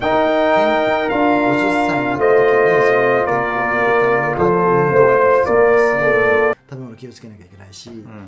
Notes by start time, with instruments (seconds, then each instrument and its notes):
0.00 tuba D#4, trombone D#4, horn A#4, trumpet G5
1.09 tuba D4, trombone F4, trumpet F5
2.16 tuba A3, horn C5, trumpet D#5
3.26 tuba A#3, horn A#4, trumpet D5
4.37 tuba F3, horn A4, trumpet C5
4.89 tuba A3, horn C5
5.45 tuba A#3, horn A#4, trumpet D5
6.02 horn A4